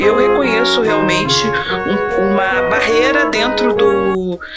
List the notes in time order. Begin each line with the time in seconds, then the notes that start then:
0.00 G#3 C4 D#4 G#4
0.21 F4
0.39 F#3 C#4 F#4 A#4
0.83 D#3 D#4 C5
1.23 C#3 F4 G#4 C#5
1.68 F#3 F#4 A#4
1.88 G#3 B4
2.08 A#3 C#5
2.49 B3 B4 D#5
2.72 C#4
2.89 D#4 A#4 C#5
3.13 E4
3.32 G#3 D#4 G#4 B4
3.75 A#3 C#4 C#5
3.94 G4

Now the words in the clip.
E eu reconheço realmente um, uma barreira dentro do,